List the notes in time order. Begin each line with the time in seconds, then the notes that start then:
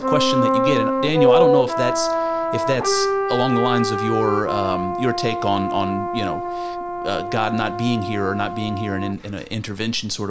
0.00 C4
1.11 B3
1.67 E4
2.82 G4
4.44 F4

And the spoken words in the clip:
question that you get. And Daniel, I don't know if that's if that's along the lines of your um, your take on on you know uh, God not being here or not being here in, in, in an intervention sort